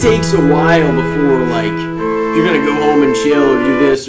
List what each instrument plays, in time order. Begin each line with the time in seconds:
0.00 double bass E3, clarinet E4, viola G#4, trumpet B4
1.96 double bass A3, viola A4, trumpet C5
3.29 double bass D4, clarinet F4, trumpet D5
3.60 viola B4